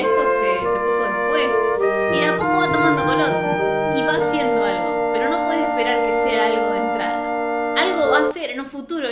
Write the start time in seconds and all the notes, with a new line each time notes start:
0.00 A3 F4 C5
0.60 A#3 A#4 D5
1.49 A3
1.76 G3 G4 D#5
2.08 F3
2.38 D#3 F4 F5
2.70 D3
2.97 D#3 G5
3.28 F3 D#4
3.42 D4
3.56 G3 D#4
3.86 D#3
4.16 A#3 D4 F5
8.03 A3 C5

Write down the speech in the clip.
Esto se, se puso después. Y de a poco va tomando color. Y va haciendo algo. Pero no puedes esperar que sea algo de entrada. Algo va a ser en un futuro.